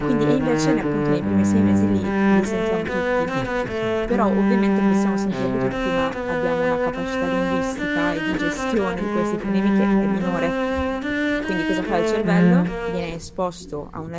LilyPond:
\new Staff \with { instrumentName = "cello" } { \time 4/4 \tempo 4 = 147 d4 dis4 d4 g,4~ | g,4 g4 a4 b4 | c'8 b8 a4 g2~ | g4 c4 c'4 b4~ |
b4 c'2 d'4 | dis'8 d'8 c'8 ais8 gis4 g4~ | g4 c'2 d'4 | dis'4 a4 f4 ais4 | }